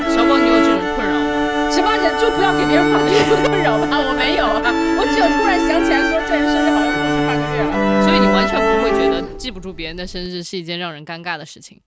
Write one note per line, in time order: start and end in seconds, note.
0.00 0.80 C#4
0.00 0.79 E4
0.00 7.71 A4
0.00 0.77 E5
0.79 4.64 D4
0.79 2.34 D4
0.79 4.62 F#5
2.36 3.87 D3
3.87 4.64 D4
4.62 6.15 C#4
4.62 5.02 E4
4.62 5.77 A5
5.02 5.40 D4
5.42 6.18 E4
5.79 6.17 G5
6.15 6.92 D4
6.15 8.49 D4
6.15 7.71 F#5
6.94 7.71 D3
7.71 8.48 G3
7.71 8.48 B4
7.71 9.25 E5
8.48 9.25 A3
8.48 9.26 C#4
8.48 8.87 A4
8.87 9.25 G4